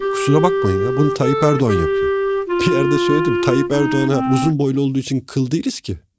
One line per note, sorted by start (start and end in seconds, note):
0.00 1.19 G4
1.19 1.60 A4
1.67 2.46 G4
2.46 3.69 F4
3.69 4.10 D#4
4.10 4.51 C4